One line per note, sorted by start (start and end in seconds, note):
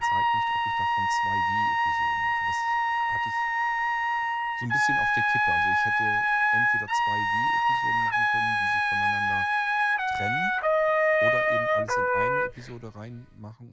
0.00 4.69 A#5
4.69 6.87 G#5
6.87 8.11 A#5
8.11 9.98 G#5
9.98 10.61 F#5
10.62 11.87 D#5
11.88 12.51 B4